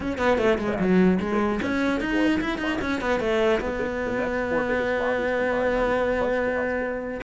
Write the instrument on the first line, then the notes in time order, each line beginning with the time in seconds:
cello
0.00 C#4
0.18 B3
0.37 A3
0.58 G#3
0.79 F#3
1.20 G#3
1.61 C#4
2.00 D#4
2.41 E4
2.58 D#4
2.81 C#4
3.01 B3
3.19 A3
3.60 B3